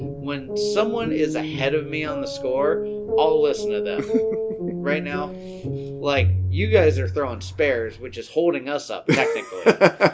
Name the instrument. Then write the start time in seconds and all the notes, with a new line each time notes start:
tuba
0.00 C#3
0.48 G#3
1.02 D#3
1.51 C#3
2.05 C#4
2.55 G#3
3.08 A3
3.57 G#3
4.07 A3
4.58 F3
5.11 F#3
5.63 C#3
6.15 F#2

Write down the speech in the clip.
when someone is ahead of me on the score, I'll listen to them. right now, like you guys are throwing spares, which is holding us up technically.